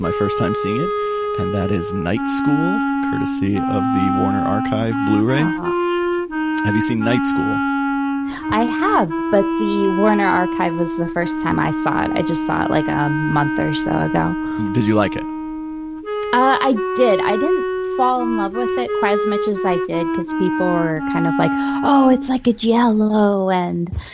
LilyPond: \new Staff \with { instrumentName = "clarinet" } { \time 4/4 \tempo 4 = 86 gis'2. cis'4~ | cis'4 c'2 cis'8 dis'8 | f'4 dis'4 cis'2 | dis'4 e'2. |
dis'1~ | dis'2. gis'4 | fis'2 e'8 fis'8 gis'4 | fis'8 e'8 dis'4 cis'2 | }